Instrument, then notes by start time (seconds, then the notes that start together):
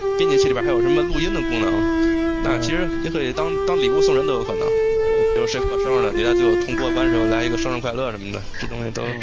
viola
0.00 G4
0.59 F4
1.12 E4
3.34 G4
4.45 A4
5.55 G4
6.12 F4
6.69 E4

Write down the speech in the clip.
编辑器里边还有什么录音的功能，那其实也可以当当礼物送人都有可能。比如谁过生日了，你在最后通过关的时候来一个生日快乐什么的，这东西都